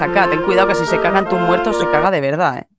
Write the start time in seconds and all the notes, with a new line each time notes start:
0.00 F3 F4 A4 C5
0.41 A#3 A#4 D5
0.84 A3 G4 D#5
1.07 G3
1.23 A3 F4 C5 F5
1.67 A#3 A#4 D5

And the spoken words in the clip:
acá. Ten cuidado que si se cagan tus muertos, se caga de verdad, ¿eh?